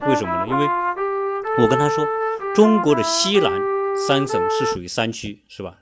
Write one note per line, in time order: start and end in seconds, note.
0.00 0.23 D4
0.23 0.47 E4
0.50 0.96 F4
0.96 1.44 G4
1.44 2.39 A4
2.39 2.63 G4
2.63 2.87 F4
2.87 3.33 E4
3.33 4.28 G4
4.28 4.76 A4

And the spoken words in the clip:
为什么呢？因为我跟他说，中国的西南。三省是属于山区，是吧？